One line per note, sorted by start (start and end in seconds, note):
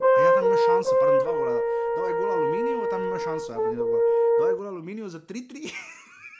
0.00 0.41 C5
0.41 0.83 A#4
0.85 1.24 C5
1.24 3.53 A#4
3.55 3.76 A4
3.76 4.59 A#4